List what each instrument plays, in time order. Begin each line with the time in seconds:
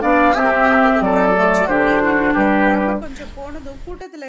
0.00 bassoon B3, clarinet D4, oboe D5, flute F5
0.34 bassoon C4, clarinet C4, oboe G4, flute E5
1.00 bassoon F#3, oboe A4, flute D5
1.35 clarinet A3
1.67 bassoon D3, clarinet D4, oboe G4, flute C5
2.04 oboe F#4
2.33 bassoon G3, oboe G4, flute B4